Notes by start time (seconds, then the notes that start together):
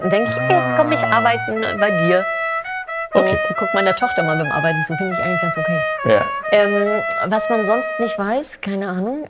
0.00 D#5
0.87 E5
1.29 F#5
1.55 E5
1.77 D#5
2.19 E5
2.64 F#5
2.87 E5
3.11 D#5
3.54 E5
3.99 F#5
4.43 G#5
4.90 F#5
5.11 E5
5.54 D#5
5.98 C#5
6.43 D#5
6.85 E5
7.34 D#5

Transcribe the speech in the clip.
Und denke ich, jetzt komme ich arbeiten bei dir. So, Okay. guck meiner Tochter mal beim Arbeiten zu, finde ich eigentlich ganz okay. Ja. Ähm, was man sonst nicht weiß, keine Ahnung.